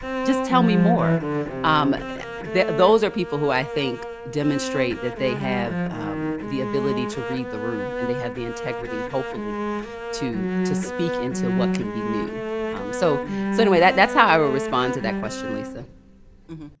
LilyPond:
\new Staff \with { instrumentName = "cello" } { \time 4/4 \tempo 4 = 122 c'4 f4 e8 d8 c4 | c'8 ais8 a4 ais2~ | ais4 c'4 ais8 gis8 g8 f8 | dis4 gis4. ais8 b4~ |
b4 ais4 b8 ais8 gis4 | ais4 fis4 b4 fis4 | gis4 a4 b4 g4 | c'8 b8 a4 b8 g8 c'4 | }